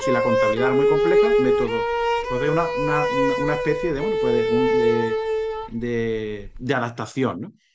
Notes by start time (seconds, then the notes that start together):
0.00 C5
0.56 G#4
1.67 A#4
2.24 B4
3.98 A4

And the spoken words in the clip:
Si la contabilidad es muy compleja, método. Entonces, una, una, una especie de, bueno, pues de, un, de, de, adaptación.